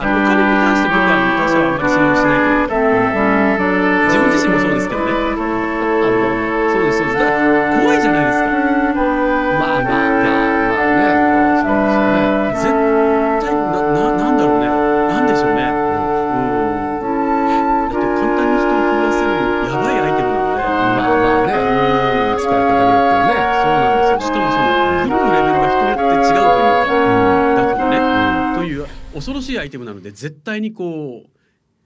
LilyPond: <<
  \new Staff \with { instrumentName = "flute" } { \time 4/4 \tempo 4 = 67 b'4 cis''4 d''4 e''4 | d''2 cis''2 | fis''2 g''2 | fis''4 e''2 fis''4~ |
fis''2. a''4 | gis''2 fis''2~ | fis''4 f''4 fis''4 gis''4 | fis''4 f''4 fis''2 | }
  \new Staff \with { instrumentName = "oboe" } { \time 4/4 g'2 fis'8 gis'8 a'4~ | a'4. b'8 a'2~ | a'2 b'4 a'4~ | a'4 b'4 a'2~ |
a'1 | ais'2. c''8 cis''8 | dis''4 cis''2 c''4 | ais'8 c''8 cis''2 c''4 | }
  \new Staff \with { instrumentName = "clarinet" } { \time 4/4 d'4 e'4 d'4 c'8 cis'8 | d'4. e'2~ e'8 | d'2. e'4 | d'2 cis'4 d'4~ |
d'2. e'4 | f'2 fis'4 dis'4 | gis'2 ais'4 dis'8 f'8 | fis'4 gis'4 cis'4 dis'4 | }
  \new Staff \with { instrumentName = "bassoon" } { \time 4/4 g4 fis8 e8 b4 a8 g8 | fis8 e8 fis8 gis8 a2 | d4 d'8 cis'8 b4 cis'4 | d'4 g4 a4 d4~ |
d2. cis'4 | d'2 dis'4 gis8 ais8 | c'4 cis'4 ais4 gis4 | dis'4 cis'8 b8 ais4 c'4 | }
>>